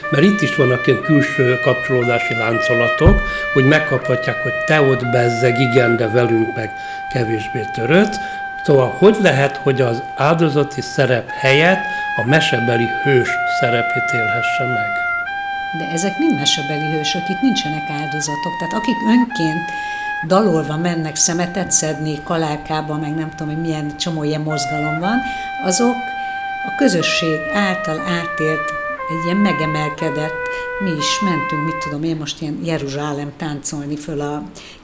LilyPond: \new Staff \with { instrumentName = "trumpet" } { \time 4/4 \tempo 4 = 60 d''4 dis''4 f''8 dis''8 d''4 | dis''4 f''4 g''2~ | g''2.~ g''16 gis''8.~ | gis''16 g''4 f''2 g''8.~ |
g''2~ g''16 ais''4 gis''8.~ | gis''16 g''2.~ g''8.~ | g''8 f''8 g''2 dis''4 | d''4 c''4 b'4 c''4 | }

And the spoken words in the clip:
Mert itt is vannak ilyen külső kapcsolódási láncolatok, hogy megkaphatják, hogy te ott bezzeg, igen, de velünk meg kevésbé törött. Szóval hogy lehet, hogy az áldozati szerep helyett a mesebeli hős szerepét élhesse meg? De ezek mind mesebeli hősök, itt nincsenek áldozatok. Tehát akik önként dalolva mennek szemetet szedni, kalálkába, meg nem tudom, hogy milyen csomó ilyen mozgalom van, azok a közösség által átélt egy ilyen megemelkedett, mi is mentünk, mit tudom én most ilyen Jeruzsálem táncolni föl a